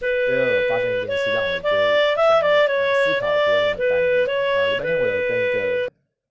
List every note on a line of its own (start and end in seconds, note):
0.01 1.08 B4
1.08 1.61 C#5
1.63 2.16 D5
2.16 2.42 E5
2.42 2.67 D5
2.67 3.21 C#5
3.21 3.74 D5
3.77 4.27 B4
4.27 4.80 C#5
4.82 5.88 B4